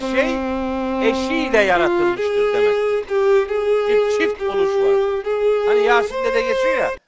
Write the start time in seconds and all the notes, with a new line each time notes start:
0.00 C4
1.75 F4
2.16 G#4
3.08 G4
3.48 G#4
4.38 G4
5.24 G#4
6.09 C5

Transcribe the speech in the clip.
şey eşiyle yaratılmıştır demektir bu. Bir çift oluş vardır. Hani Yasin'de de geçiyor ya